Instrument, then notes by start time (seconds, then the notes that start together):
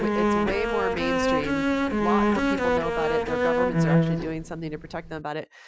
cello
0.00 G#3
0.50 A#3
0.97 C4
1.44 C#4
1.91 G#3
2.35 C#4
2.58 B3
2.81 A#3
3.26 B3
3.72 E3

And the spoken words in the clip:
it's way more mainstream. A lot more people know about it. Their governments are actually doing something to protect them about it.